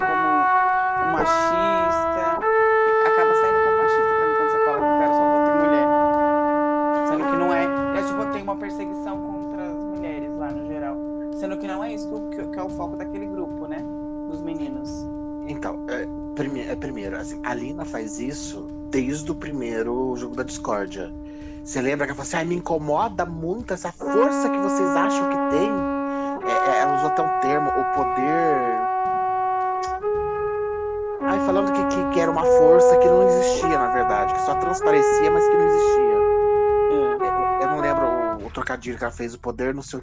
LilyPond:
\new Staff \with { instrumentName = "trombone" } { \time 4/4 \tempo 4 = 50 fis'4 e'4 a'2 | d'2 cis'4 d'4~ | d'1~ | d'1~ |
d'1 | cis'2 fis'2~ | fis'4 gis'4 cis'4 b4 | fis'4 gis'2 fis'8 e'8 | }